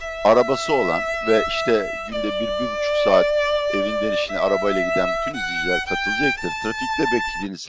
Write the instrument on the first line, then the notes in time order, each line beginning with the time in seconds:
violin
0.00 E5
2.11 D5
4.28 E5
5.33 F#5
5.85 G5
6.37 A5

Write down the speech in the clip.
arabası olan ve işte günde bir, bir buçuk saat evinden işine arabayla giden bütün izleyiciler katılacaktır. Trafikte beklediğiniz